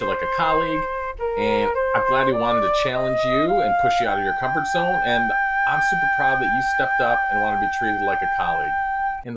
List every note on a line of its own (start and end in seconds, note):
0.00 1.15 C5
1.19 1.75 A#4
1.75 2.31 C5
2.31 2.89 D5
2.91 3.47 D#5
3.47 4.04 F5
4.04 9.23 G5